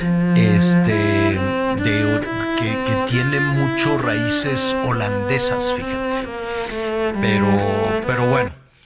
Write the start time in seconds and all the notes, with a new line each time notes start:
0.00 F3
0.89 E4
1.34 C4
1.78 D4
2.25 E4
2.66 C4
3.11 F4
3.55 E4
4.01 D4
4.44 C4
4.93 B3
5.79 C4
6.24 A#3
6.70 A3
7.14 G3
7.60 A3
8.02 B3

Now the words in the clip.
este, de, que, que tiene mucho raíces holandesas, fíjate. Pero, pero bueno,